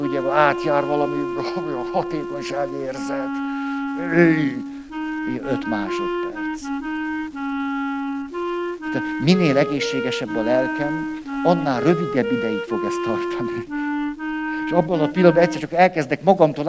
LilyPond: \new Staff \with { instrumentName = "clarinet" } { \time 4/4 \tempo 4 = 123 f'1~ | f'2 cis'2~ | cis'2 dis'4 cis'8 dis'8 | f'4 dis'8 cis'8 dis'4 cis'4~ |
cis'4 f'4 dis'4 gis'4 | ais'4 dis'2 cis'4 | gis'4 ais'4 f'2 | d'4 dis'4. d'8 dis'4 | }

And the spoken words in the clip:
ugye átjár valami hatékonyság érzet. Öt másodperc. Tehát minél egészségesebb a lelkem, annál rövidebb ideig fog ezt tartani. És abban a pillanatban egyszer csak elkezdek magamtól